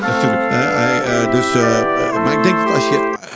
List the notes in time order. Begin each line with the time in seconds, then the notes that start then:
0.00 A3 C4 A4 F5
0.51 B3 D4
1.06 C4 E4 G4 E5
1.60 B3 D5
2.12 A3 A4 C5
2.65 G4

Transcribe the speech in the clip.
Ja, tuurlijk. Eh, hij, eh, dus, maar ik denk dat als je,